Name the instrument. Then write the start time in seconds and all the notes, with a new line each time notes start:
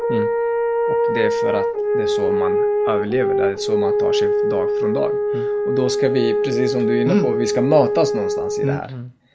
horn
0.00 A#4
1.74 G#4
3.09 G4
3.54 G#4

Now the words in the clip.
Mm. Och det är för att det är så man överlever, det är så man tar sig dag från dag. Och då ska vi, precis som du är inne på, vi ska mötas någonstans i det här.